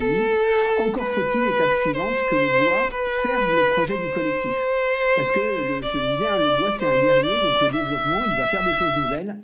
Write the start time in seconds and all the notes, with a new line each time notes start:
0.00 A4
0.98 B4
1.93 C5
2.90 B4
3.88 C5
5.82 D5
6.79 C5
7.23 D5
7.72 E5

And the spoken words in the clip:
lui, encore faut-il, étape suivante, que le bois serve le projet du collectif. Parce que, je le disais, hein, le bois c'est un guerrier, donc le développement, il va faire des choses nouvelles.